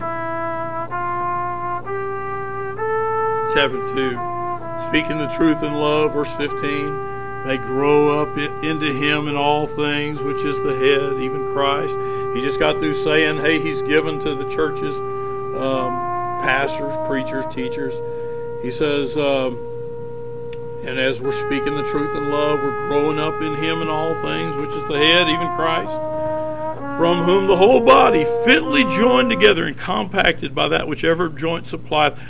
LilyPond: \new Staff \with { instrumentName = "trombone" } { \time 4/4 \tempo 4 = 65 e'4 f'4 g'4 a'4 | g'8 f'8 e'2 g'4~ | g'2 a'4 g'4~ | g'1~ |
g'4 f'4 dis'4 ais'4~ | ais'2. gis'4~ | gis'2. f'4 | dis'4 cis'4 ais4 c'4 | }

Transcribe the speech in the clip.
Chapter 2. Speaking the truth in love, verse 15, may grow up into him in all things, which is the head, even Christ. He just got through saying, hey, he's given to the churches, um, pastors, preachers, teachers. He says, um, and as we're speaking the truth in love, we're growing up in Him in all things, which is the head, even Christ, from whom the whole body, fitly joined together and compacted by that whichever joint supplieth,